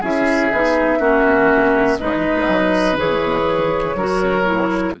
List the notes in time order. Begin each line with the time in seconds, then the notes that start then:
0.00 C#4 E4 G#4 E5
0.52 B3 D#4
0.99 A#3 C#4 F#4
1.98 G#3 D#4 B4 D#5
2.47 F#3
2.97 E3 G#4 C#5
3.94 F#3 F#4 A#4
4.45 E4